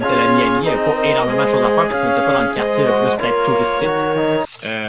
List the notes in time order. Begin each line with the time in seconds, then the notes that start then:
0.00 C#4 F4 G#4 C#5
0.63 C4 D#4 D#5
0.95 A#4
1.26 G#3 G#4 C5
1.88 C#4 C#5 F5
2.54 G#3 C5 D#5
2.86 F#4
3.17 A#3 F4 A#4 C#5
3.82 D#3 F#4
4.16 D#4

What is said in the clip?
que tel à Miami. Il n'y avait pas énormément de choses à faire parce qu'on n'était pas dans le quartier le plus peut-être touristique. Euh,